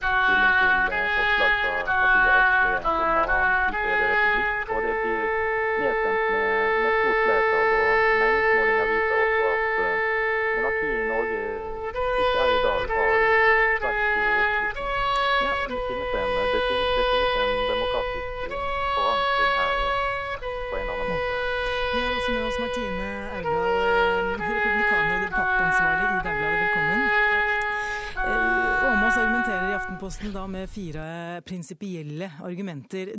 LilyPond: \new Staff \with { instrumentName = "oboe" } { \time 4/4 \tempo 4 = 64 fis'4 gis'4 fis'4 e'8 fis'8 | gis'4 a'2.~ | a'1~ | a'8. b'4 a'4 gis'4 cis''16~ |
cis''8. b'2. cis''16~ | cis''4.~ cis''16 b'2~ b'16~ | b'4 ais'4 gis'4 fis'4 | gis'2 fis'2 | }